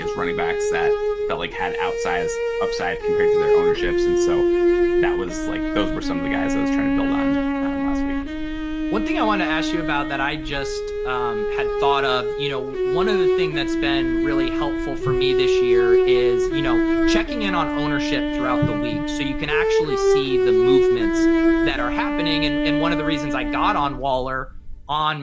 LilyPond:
\new Staff \with { instrumentName = "viola" } { \time 4/4 \tempo 4 = 80 gis'2 ais'2 | gis'4 f'2 dis'4 | cis'2. dis'4~ | dis'2 gis'2~ |
gis'4 fis'4 e'2 | fis'2 e'4 d'4~ | d'2 a'8 g'8 fis'4 | e'4 d'2. | }